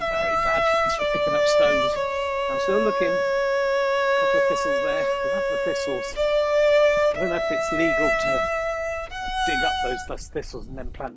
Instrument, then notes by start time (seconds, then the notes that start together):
violin
0.00 E5
0.98 D5
1.95 C#5
6.15 D5
7.14 E5
9.09 F#5